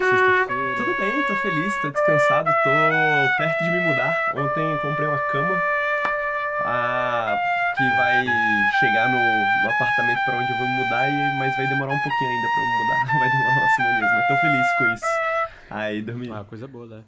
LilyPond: \new Staff \with { instrumentName = "trumpet" } { \time 4/4 \tempo 4 = 124 fis'4 cis''2. | d''4 e''4 fis''4 e''4~ | e''4 d''2.~ | d''2. f''4 |
g''4 gis''4 g''2 | gis''4 g''2.~ | g''8 gis''8 ais''2 a''4~ | a''8 g''8 f''2 e''4 | }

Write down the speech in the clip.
Sexta-feira? Tudo bem, tô feliz, tô descansado, tô perto de me mudar. Ontem comprei uma cama ah, que vai chegar no, no apartamento pra onde eu vou me mudar, e, mas vai demorar um pouquinho ainda pra eu mudar. Vai demorar umas semaninhas, mas tô feliz com isso. Aí dormi. Ah, coisa boa, né?